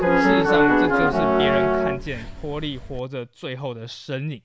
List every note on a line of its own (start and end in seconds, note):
0.00 0.22 F3
0.00 0.46 C#4
0.00 0.43 G#4
0.00 0.22 B4
0.22 0.44 F#3
0.22 0.66 A4
0.43 0.67 D3
0.43 0.89 D4
0.43 0.87 F#4
0.66 0.89 B2
0.66 1.10 G#4
0.89 1.11 C#3
0.89 1.00 C#4
0.89 1.11 F4
1.01 1.11 B3
1.10 1.99 F#2
1.10 1.99 A3
1.10 1.99 C#4
1.10 1.98 F#4